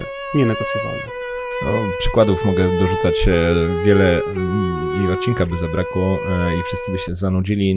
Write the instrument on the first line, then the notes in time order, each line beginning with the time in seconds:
violin
0.00 C#5
1.07 B4
2.19 A4
3.29 G#4
4.35 F#4
5.49 B4